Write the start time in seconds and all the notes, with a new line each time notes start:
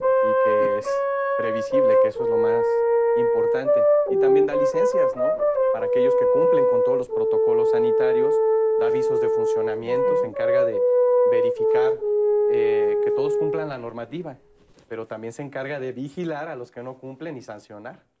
0.01 C5
0.84 C#5
1.70 C5
2.15 A#4
3.64 D5
4.07 G4
4.51 C5
4.72 B4
4.91 C5
5.16 D#5
5.38 D5
5.55 C5
5.79 B4
7.09 A4
9.86 B4
10.32 C#5
10.71 B4
11.56 A4
11.98 G#4